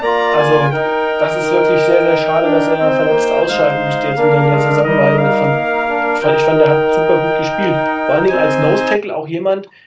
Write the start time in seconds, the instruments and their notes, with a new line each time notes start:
0.00 bassoon A#3, trombone F4, clarinet D5, trumpet A#5
0.38 trumpet G#5
0.71 bassoon D#4, trombone D#4, clarinet A#4, trumpet G5
1.41 bassoon D#3
2.09 bassoon D#4
2.43 bassoon D4
2.79 bassoon C4, clarinet C5
3.09 bassoon A#3
3.48 bassoon G#3, trumpet F5
4.15 bassoon A#3, trombone D4, clarinet A#4
4.50 bassoon G#3
4.84 bassoon G3, trombone D#4, trumpet D#5
5.17 trumpet F5
5.50 bassoon A#3
5.87 trombone D4
6.21 bassoon D#3, trombone D#4, trumpet G5
7.64 bassoon D#4
8.28 bassoon C4, clarinet C5, trumpet G#5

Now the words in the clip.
also das ist wirklich sehr, sehr schade, dass er verletzt ausscheiden musste jetzt wieder in der Saison, weil von ich fand, der hat super gut gespielt. Vor allen Dingen als Nose Tackle auch jemand,